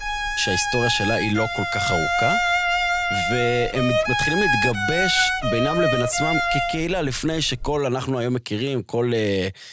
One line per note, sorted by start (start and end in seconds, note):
0.00 1.34 G#5
1.34 3.72 F5
3.75 4.05 D#5
4.05 4.73 G#5
4.74 5.41 F#5
5.41 6.09 D#5
6.12 6.80 F5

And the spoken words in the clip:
שההיסטוריה שלה היא לא כל כך ארוכה, והם מתחילים להתגבש בינם לבין עצמם כקהילה, לפני שכל אנחנו היום מכירים, כל אה,